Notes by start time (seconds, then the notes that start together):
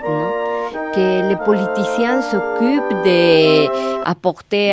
0.00 A#3 F4 D5 A#5
0.71 D#4 A#4 G5
1.38 A3 C5 F5
2.04 A#3 D4 A#4
2.39 G#4
2.72 B3 G4 G5
3.39 C4 E5